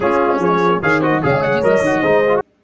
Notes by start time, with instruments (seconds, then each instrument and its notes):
0.00 tuba C#4, trombone C#4, horn F4, trumpet G#4
0.38 tuba F3, horn G#4, trumpet C#5
0.81 tuba D#3, trombone G#4, horn C#5, trumpet F5
1.00 trombone F#4, horn C5, trumpet D#5
1.22 tuba C#3, trombone G#4, horn C#5, trumpet F5
1.42 trumpet F#5
1.62 tuba F#3, trombone A#4, trumpet D#5
1.81 tuba D#3, trombone F#4
2.01 tuba G#3, trombone D#4, horn C5
2.28 trombone F4
2.36 trombone F#4